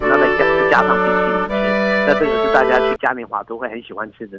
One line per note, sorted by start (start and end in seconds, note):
0.00 0.36 D3
0.00 0.36 F#4
0.00 0.75 A4
0.00 1.46 D5
0.36 0.73 E3
0.36 0.73 G4
0.74 1.47 F#3
0.74 1.49 D4
0.74 1.49 A4
1.47 2.21 G3
1.47 2.21 B4
1.47 2.22 D5
1.47 2.96 E5
2.21 2.96 A3
2.21 2.58 A4
2.21 2.58 C#5
2.58 2.95 G4
2.58 2.95 B4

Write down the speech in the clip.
那再加再加上冰淇淋吃，那这个是大家去嘉年华都会很喜欢吃的。